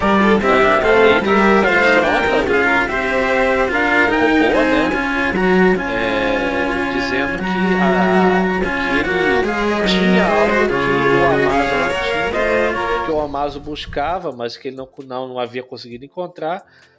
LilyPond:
<<
  \new Staff \with { instrumentName = "trumpet" } { \time 4/4 \tempo 4 = 146 d''4 e''4 f''4 e''4 | f''4 g''4 f''4 e''4~ | e''4 f''4 g''4 gis''4~ | gis''4 ais''4 gis''2~ |
gis''2 ais''2~ | ais''4 gis''4 fis''4 f''8 dis''8~ | dis''2 cis''4. dis''8 | f''4 fis''8 f''8 dis''4 cis''4 | }
  \new Staff \with { instrumentName = "violin" } { \time 4/4 ais'8 a'8 g'4 a'4 ais'4 | c''4 ais'4 gis'8 ais'8 c''4~ | c''4 ais'2 c''4 | cis''1~ |
cis''1~ | cis''1~ | cis''4 c''4 gis'2 | cis''2 c''4 ais'4 | }
  \new Staff \with { instrumentName = "cello" } { \time 4/4 g'8 f'8 e'8 d'8 c'4 g'4 | f'8 dis'8 d'8 dis'8 f'4 g'4~ | g'4 f'4 dis'2 | f'4 fis'4 f'2~ |
f'2 fis'2~ | fis'4 f'4 fis'4 gis'4 | ais'4 gis'8 fis'8 f'4. fis'8 | gis'4 ais'4 f'2 | }
  \new Staff \with { instrumentName = "cello" } { \time 4/4 g4 c'8 ais8 a4 g4 | a4 ais8 c'8 cis'4 c'4~ | c'4 d'4 dis'4 c'4 | cis'4 fis4 cis'2~ |
cis'2 fis2~ | fis4 cis'4 ais4 gis4 | fis4 gis4 cis2 | cis'8 c'8 ais4 a4 ais4 | }
>>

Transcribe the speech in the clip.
uh, ele confronta o, o robô, né, é, dizendo que, a, que ele tinha algo que o Amazo não tinha, que o Amazo buscava, mas que ele não, não, não havia conseguido encontrar,